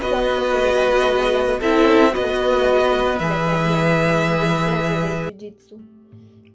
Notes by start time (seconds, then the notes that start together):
0.00 B3 F#4 B4 D#5
1.59 C4 E4 A4 E5
2.10 B3 F#4 B4 D#5
3.18 E3 G#4 E5